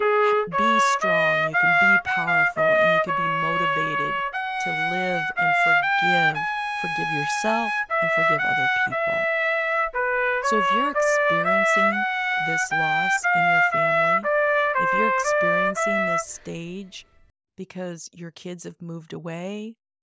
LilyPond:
\new Staff \with { instrumentName = "trumpet" } { \time 4/4 \tempo 4 = 118 gis'4 cis''4 dis''4 f''4 | fis''8 f''8 dis''4 cis''2~ | cis''8 fis''2 f''4 g''8~ | g''8 gis''2. e''8~ |
e''8 fis''4 e''2 b'8~ | b'8 cis''4 d''4 e''4 fis''8~ | fis''4 g''4 f''4 e''4 | d''4 c''4 d''4 e''4 | }